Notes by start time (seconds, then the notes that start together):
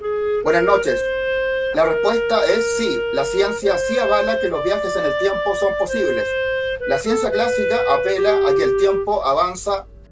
0.00 G#4
0.43 A#4
0.84 C5
1.80 A#4
3.62 C5
4.52 D5
5.86 C5
6.79 B4
7.04 A4
7.28 B4
8.16 G4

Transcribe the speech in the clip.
Buenas noches. La respuesta es sí. La ciencia sí avala que los viajes en el tiempo son posibles. La ciencia clásica apela a que el tiempo avanza